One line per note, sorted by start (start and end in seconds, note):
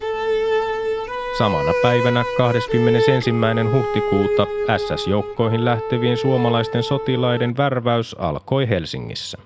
0.00 1.07 A4
1.07 2.67 B4
2.67 3.21 A4
3.22 5.35 G#4
5.35 7.50 A4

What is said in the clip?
Samana päivänä 21. huhtikuuta SS-joukkoihin lähtevien suomalaisten sotilaiden värväys alkoi Helsingissä.